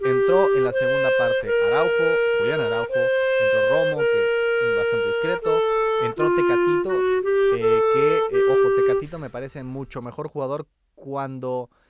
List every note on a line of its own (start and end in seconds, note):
0.00 0.70 G4
0.70 1.43 C5
1.45 2.89 A#4
2.89 3.96 C5
3.96 5.41 A#4
5.41 6.13 A4
6.16 6.85 F4
6.85 7.22 F#4
7.22 7.58 G4
7.58 8.30 A4
8.30 9.03 G4